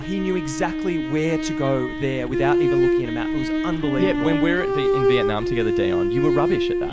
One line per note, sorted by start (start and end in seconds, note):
0.00 2.31 D#4
2.31 3.03 F4
3.03 3.80 D#4
3.81 4.57 D4
4.57 5.34 G4
5.39 6.90 F4